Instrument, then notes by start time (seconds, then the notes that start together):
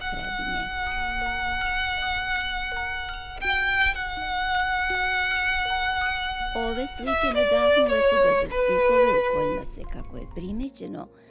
violin
0.00 F#5
3.40 G5
3.94 F#5
7.05 E5
7.34 D5
7.88 C#5
8.50 B4